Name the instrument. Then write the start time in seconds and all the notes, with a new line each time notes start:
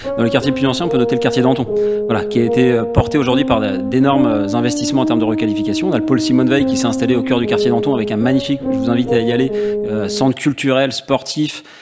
tuba
0.03 C#4
0.42 C4
0.83 A#3
1.66 G#3
2.45 A#3
3.29 C4
4.12 D4
4.94 D#4
6.58 C4
7.42 G#3
8.20 C#4
8.63 C4
9.06 A#3
9.47 G#3